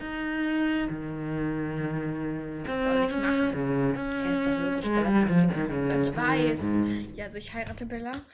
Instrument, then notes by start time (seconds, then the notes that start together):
cello
0.00 D#4
0.90 D#3
2.67 C4
3.11 C#4
3.53 C#3
3.95 C#4
4.83 G#3
5.05 G3
5.27 F3
5.53 D#3
5.69 C#3
6.15 D#3
6.60 G#2